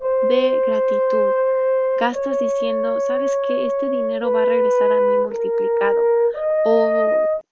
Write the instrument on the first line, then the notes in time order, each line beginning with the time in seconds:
horn
0.00 C5
2.12 C#5
4.22 B4
5.30 A#4
6.34 D#5